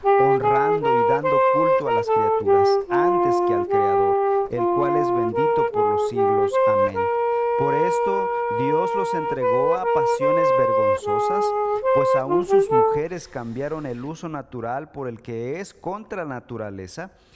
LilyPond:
\new Staff \with { instrumentName = "saxophone" } { \time 4/4 \tempo 4 = 147 g'4 gis'4 ais'4 c''4~ | c''8 ais'8 a'4 g'4 f'4~ | f'4 g'2 f'4~ | f'4 ais'4 gis'4 g'4 |
c''4 ais'2.~ | ais'2. b'4 | ais'4 c''2 gis'4~ | gis'4 c''4 f'8 g'8 a'4 | }